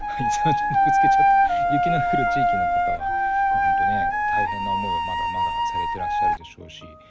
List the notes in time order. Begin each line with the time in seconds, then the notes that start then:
0.00 G#5
0.74 G5
1.48 F5
2.98 G5
4.10 G#5
4.46 A#5
5.97 G#5